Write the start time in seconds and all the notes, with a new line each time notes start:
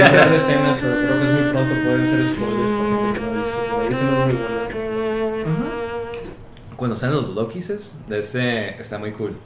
0.00 C4
0.79 D4
1.55 D#4
2.37 G#3
3.17 A#3
3.91 C4
4.30 A#3
4.72 A3
5.45 A#3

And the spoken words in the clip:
de escenas, pero creo que es muy pronto, pueden ser spoilers para gente que no ha visto. Pero hay escenas muy buenas en Loki. Ujú. Cuando salen los Lokis, de este está muy cool.